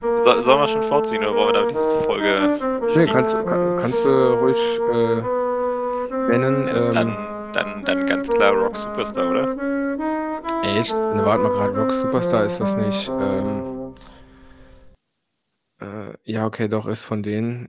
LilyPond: \new Staff \with { instrumentName = "bassoon" } { \time 4/4 \tempo 4 = 138 ais4 a2 ais4 | dis4 dis'8 d'8 c'8 ais8 a4 | f4 ais2. | b2 c'2 |
gis2 cis'4 ais4 | gis4 c'4 cis'4 dis'4 | e'4 a4 b4 c'4 | f4 g4 c2 | }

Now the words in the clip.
soll sollen wir schon vorziehen oder wollen wir damit diese Folge Ne, schließen? kannst ka kannst du ruhig, äh, nennen, Ja, ähm dann dann dann ganz klar „Rock Superstar“, oder? Echt? Ne, warte mal grad, „Rock Superstar“, ist das nicht, ähm Äh, ja, okay, doch, ist von denen.